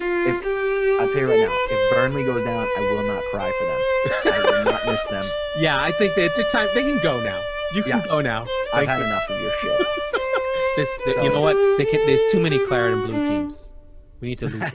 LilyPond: \new Staff \with { instrumentName = "violin" } { \time 4/4 \tempo 4 = 142 f'4 g'2 a'8 b'8 | c''4 b'2. | c''2 d''4 dis''4 | d''1~ |
d''1 | c''8 d''8 e''4 d''2 | c''2 b'4 g'4 | a'4. g'8 fis'4 d'4 | }